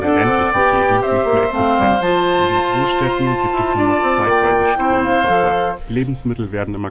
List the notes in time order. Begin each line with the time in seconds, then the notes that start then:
0.00 D4 A4 D5 F#5
0.25 C4
0.52 B3 G4 G5
1.01 C4 C5 E5
1.24 A#3
1.49 A3 C4 F5
1.78 G3
2.00 F3 F4 A5
2.53 F4
3.02 A#5
3.15 C6
3.25 A5
3.52 E4
3.76 D4 D5
4.02 C4
4.24 A#3 G5
4.75 C4 E4 C5
5.03 F5
5.26 F3 A4